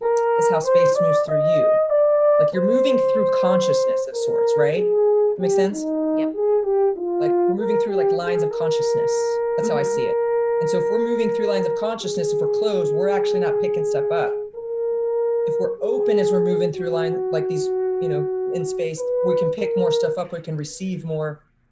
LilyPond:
\new Staff \with { instrumentName = "horn" } { \time 4/4 \tempo 4 = 95 ais'4 c''8 d''8 dis''4 d''4 | c''2~ c''8 ais'4 gis'8~ | gis'8 g'8 dis'4 gis'8 g'8 f'4 | ais'8 g'8 gis'8 ais'2~ ais'8~ |
ais'2. gis'4~ | gis'2. ais'4~ | ais'4 gis'4. fis'4.~ | fis'2 b'4 ais'4 | }